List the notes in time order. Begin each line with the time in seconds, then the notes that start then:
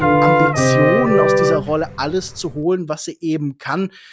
0.00 D3 F4 B4 F5
0.53 C3 G4 C5 D#5
1.05 G3 B4 D5